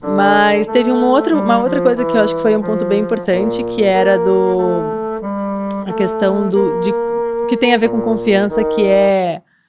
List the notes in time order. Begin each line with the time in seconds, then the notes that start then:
0.01 D3
0.66 A3
1.31 G3
1.65 F3
1.95 E3
2.61 F3
3.30 A#2
3.92 A#3
4.57 A3
5.21 G3
5.87 A3
6.53 A#3
7.80 A#2
8.48 D#3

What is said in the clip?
Mas teve uma outra, uma outra coisa que eu acho que foi um ponto bem importante, que era do a questão do de, que tem a ver com confiança, que é